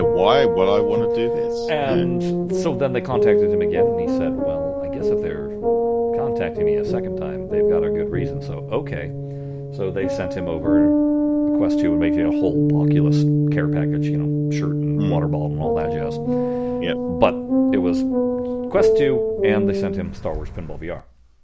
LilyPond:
\new Staff \with { instrumentName = "tuba" } { \time 4/4 \tempo 4 = 96 ais2. f4 | fis4 gis4 ais8 c'8 cis'4 | gis4 ais4. gis8 fis4 | gis4 cis2. |
cis'4 d'2. | d1~ | d4 ais4 b2 | c'4 b4 a4 g4 | }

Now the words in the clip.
Why would I want to do this? and so then they contacted him again, and he said, "Well, I guess if they're contacting me a second time, they've got a good reason." So okay, so they sent him over a Quest Two and made a whole Oculus care package, you know, shirt and hmm. water bottle and all that jazz. Yep. But it was Quest 2, and they sent him Star Wars Pinball VR.